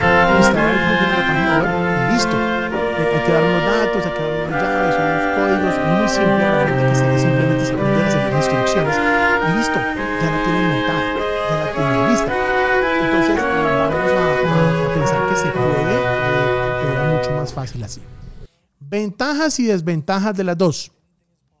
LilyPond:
<<
  \new Staff \with { instrumentName = "clarinet" } { \time 4/4 \tempo 4 = 110 f''4 gis''4 g''4 f''4~ | f''4 d''2.~ | d''16 f''2 dis''4 d''8.~ | d''16 c''2 d''4 dis''8.~ |
dis''16 f''4 g''4 gis''4.~ gis''16~ | gis''8 dis''4 e''4 fis''4 gis''8~ | gis''8 fis''8 e''8 dis''4 cis''4.~ | cis''8 dis''2.~ dis''8 | }
  \new Staff \with { instrumentName = "oboe" } { \time 4/4 a'8 ais'8 c''4.~ c''16 ais'16 a'4 | c''4 ais'2.~ | ais'16 g'2.~ g'8.~ | g'2~ g'16 b'4 c''8.~ |
c''16 ais'2 c''4.~ c''16~ | c''4. cis''4 b'4.~ | b'8 cis''4 b'2 ais'8~ | ais'8 b'2.~ b'8 | }
  \new Staff \with { instrumentName = "cello" } { \time 4/4 c'4 f'4. e'8 f'4~ | f'1~ | f'16 d'2~ d'8 c'4 b16~ | b16 dis'2 g'4.~ g'16~ |
g'16 f'4 dis'2~ dis'8.~ | dis'8 gis'2 fis'4 e'8~ | e'8 cis'4 fis'4 gis'4 fis'8~ | fis'1 | }
  \new Staff \with { instrumentName = "double bass" } { \time 4/4 f8 g8 a8 f8 c'4 f4 | a4 ais2.~ | ais16 b2 c'4 g8.~ | g16 c2 g4 c'8.~ |
c'16 d'4 dis'4 gis4.~ gis16~ | gis4. cis'4 dis'4 e'8~ | e'8 ais4 b4 e4 fis8~ | fis8 b,2~ b,8 b4 | }
>>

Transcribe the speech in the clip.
instalar el plugin en la página web y listo. hay que dar unos datos, hay que dar unas llaves, unos códigos. Es muy simple realmente, que simplemente es aprender a seguir instrucciones y listo, ya la tienen montada, ya la tienen lista. Entonces, eh, vamos a, pensar que se puede eh, integrar mucho más fácil así. Ventajas y desventajas de las dos.